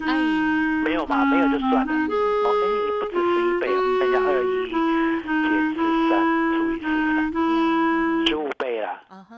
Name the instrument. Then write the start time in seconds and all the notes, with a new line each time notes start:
clarinet
0.00 D#4
1.08 C#4
1.58 C4
1.84 D#4
2.08 G#4
3.11 F4
3.63 F#4
4.69 E4
5.24 D#4
5.74 E4
6.79 D#4
7.31 E4